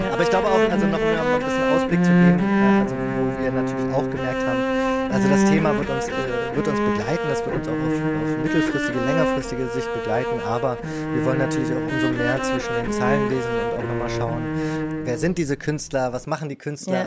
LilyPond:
\new Staff \with { instrumentName = "cello" } { \time 4/4 \tempo 4 = 126 ais4 a8 g8 a8 b8 c'4 | f4 g4 c2~ | c8. c'2 g4 gis16~ | gis16 ais8 c'8 ais8 gis4 ais4 dis16~ |
dis4.~ dis16 dis'8 d'8 c'4 ais16~ | ais2~ ais8. dis4~ dis16~ | dis4 dis'8 d'8 c'8 ais8 gis4 | ais4 ais,4 dis2 | }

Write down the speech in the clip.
aber ich glaube auch, absolut. also noch um ein bisschen Ausblick zu geben, äh, also wo wir natürlich auch gemerkt haben, also das Thema wird uns, äh, wird uns begleiten, das wird uns auch auf, auf mittelfristige, längerfristige Sicht begleiten, aber wir wollen natürlich auch umso mehr zwischen den Zeilen lesen und auch nochmal schauen, wer sind diese Künstler, was machen die Künstler ja.